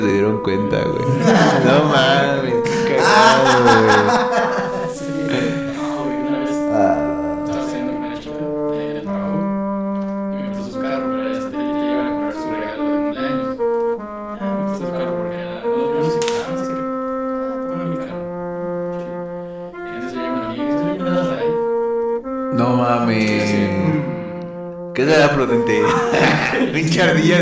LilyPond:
\new Staff \with { instrumentName = "bassoon" } { \time 4/4 \tempo 4 = 73 b2. ais4 | b2 cis'4 d'4~ | d'2 d4 g4~ | g4 c'4 d'4 dis'8 d'8 |
c'8 ais8 gis8 g8 f4 ais4 | c'2 f2 | f'8 e'8 d'8 c'8 ais4 c'4 | f2. ais4 | }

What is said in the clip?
se dieron cuenta, güey. No mames, qué cagado, güey. No, güey, una vez Ah, estaba saliendo con una chica ahí del trabajo y me prestó su carro para ir a satélite y iban a comprar su regalo de cumpleaños. Ah, me prestó su carro porque era. No, yo no sé, no sé qué. pedo. Ah, te pongo mi carro. Ah, chido. Y en eso llega una amiga y dice, oye, ¿me das ahí? No yo mames. "Mm". ¿Qué será prudente? Pinche ardilla